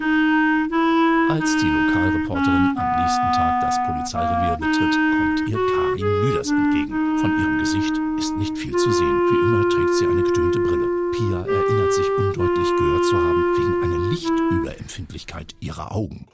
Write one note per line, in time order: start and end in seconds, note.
0.00 0.69 D#4
0.69 1.37 E4
1.37 2.29 D#4
2.31 2.74 C#4
2.74 4.11 B3
4.12 4.58 A#3
4.58 5.50 D#4
5.51 5.97 F#4
5.98 6.42 G#4
6.42 6.87 D4
6.87 8.70 D#4
8.70 11.44 F4
11.44 12.35 G4
12.35 14.19 F4
14.20 14.66 E4